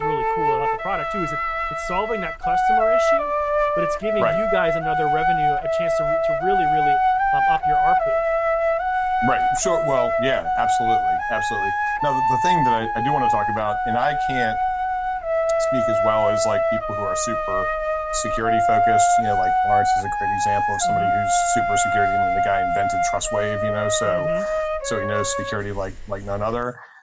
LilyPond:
\new Staff \with { instrumentName = "flute" } { \time 4/4 \tempo 4 = 75 a'4 e''2 fis''8 e''8 | d''4 e''4 fis''4 e''4 | fis''4 g''8 fis''8 e''4 fis''4 | e''4 fis''4 gis''4 a''4 |
gis''4 fis''2 e''4~ | e''4 dis''2 f''4 | fis''4 gis''4 f''2~ | f''4 dis''2 cis''4 | }